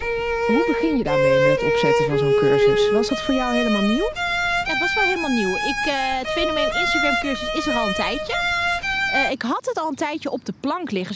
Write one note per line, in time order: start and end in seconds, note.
0.00 1.02 A#4
1.06 1.57 C5
1.57 2.09 A#4
2.10 3.08 G#4
3.08 4.12 D#5
4.15 4.65 F5
4.65 5.15 G5
5.15 6.19 G#5
6.24 6.72 D#5
6.72 7.23 F5
7.23 8.26 D#5
8.29 8.80 F5
8.82 9.30 G5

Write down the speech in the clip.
Hoe begin je daarmee met het opzetten van zo'n cursus? Was dat voor jou helemaal nieuw? Ja, het was wel helemaal nieuw. Ik, uh, het fenomeen Instagram cursus is er al een tijdje. Ik had het al een tijdje op de plank liggen.